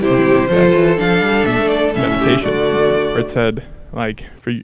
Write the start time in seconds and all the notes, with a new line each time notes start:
0.00 C3 E4 G4 C5
0.48 F3 F4 A4
0.74 E3
0.97 F3 D4 F5
1.21 G3
1.45 A3 E5
1.68 D5
1.94 A2 C#4 E5
2.18 G4
2.40 D3 A3 F#4 D5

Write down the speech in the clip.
when we did that m- meditation Mhm. where it said like for